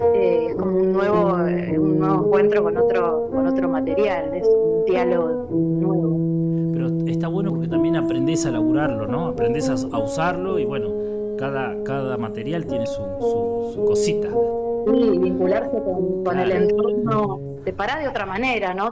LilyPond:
\new Staff \with { instrumentName = "tuba" } { \time 4/4 \tempo 4 = 109 ais4 fis4 f4 dis4 | gis4 ais4 c'4 cis'4 | a4 b4 e2~ | e2 e'4. dis'8 |
cis'8 b8 ais8 c'8 cis'4 gis4~ | gis2. cis'4 | ais4 gis4 ais4 c'4 | cis'4 fis4 gis4 cis4 | }